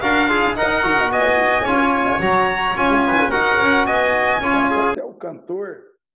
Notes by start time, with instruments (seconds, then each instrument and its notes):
0.00 double bass D4, trombone F#4, trumpet A#4, violin F5
0.28 trombone F4, trumpet G#4
0.55 trombone D#4, double bass D#4, trumpet A#4, violin F#5
0.82 trombone F#4
1.10 double bass B3, trumpet D#5, violin G#5
1.63 double bass C#4, trombone F4, trumpet C#5
2.19 double bass F#3, trombone F#4, violin A#5
2.75 double bass C#4, trombone F4, violin G#5
3.06 trumpet B4
3.30 double bass D#4, trombone F#4, trumpet A#4, violin F#5
3.60 double bass C#4
3.85 double bass B3, trumpet D#5, violin G#5
4.39 double bass C#4, trombone F4, trumpet C#5
4.70 trumpet G#4